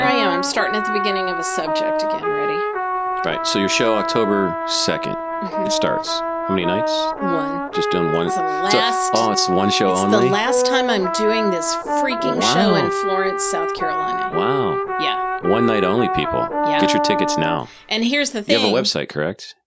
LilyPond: \new Staff \with { instrumentName = "trombone" } { \time 4/4 \tempo 4 = 109 cis'4 fis'2 dis'4 | gis'4 fis'4 e'2~ | e'2 dis'4 e'4 | dis'4 cis'4 gis'4 fis'4~ |
fis'2. b4 | e'4. d'8 e'8 fis'8 g'4~ | g'4 fis'4 g'4 fis'4 | g'4 fis'8 e'8 d'2 | }